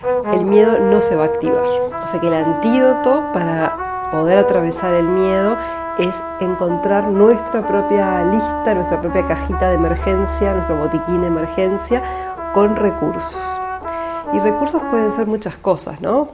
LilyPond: \new Staff \with { instrumentName = "trombone" } { \time 4/4 \tempo 4 = 126 b8 gis8 ais2 b4 | e'4 d'2~ d'8 e'8 | fis'4 b4 e'2~ | e'2 d'4 e'4 |
d'2. cis'4 | fis'4 e'2.~ | e'4 fis'4 e'2 | fis'4 e'4 d'4 cis'4 | }